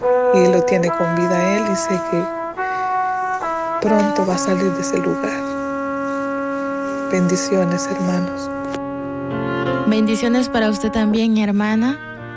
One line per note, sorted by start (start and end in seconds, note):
0.01 0.86 B3
0.86 2.56 E4
2.56 3.41 F#4
3.41 3.84 E4
3.85 4.28 D4
4.30 11.15 C#4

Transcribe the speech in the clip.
y lo tiene con vida él y sé que pronto va a salir de ese lugar. Bendiciones, hermanos. Bendiciones para usted también, hermana.